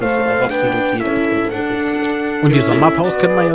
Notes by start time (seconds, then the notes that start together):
0.00 A3 A4 C5 F5
0.48 B3 D4 B4 G5
0.99 C#4 E4 A4 E5
1.50 D4 F#5
2.52 C#4 E4 E5
3.01 B3 F#4 B4 D5
3.29 G#4